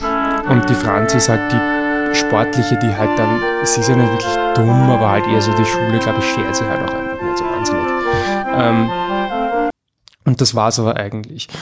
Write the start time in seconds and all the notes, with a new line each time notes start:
0.00 A3 C#4 E4 A4
0.21 G#3
0.40 F#3 D4 F#4
0.82 A3 A4 E5
1.03 C#4
1.26 D3 D4 F#5
2.52 F5
2.93 D4 F4 D5 A5
3.40 A#3 G5
3.80 E4 C5
4.21 A3 F4 F5
4.65 G3 E4 G5
4.78 A#4
4.87 C5
5.03 F3 F4 A5
5.29 G3
5.47 A3
5.71 F3
5.89 C4 E4 G5
7.17 F4 A5
7.41 E4
7.61 D4 D5
7.82 C4
8.03 A#3 G5
8.24 G3
8.43 C4 E4 C5
8.87 F3 F4 A5
9.07 G3 G5
9.29 A3 C4 F5
9.49 A#3 D4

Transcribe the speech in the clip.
Und die Franz ist halt die Sportliche, die halt dann, sie ist ja nicht wirklich dumm, aber halt eher so die Schule, glaube ich, schert sie halt auch einfach nicht so wahnsinnig. Ähm, und das war's aber eigentlich.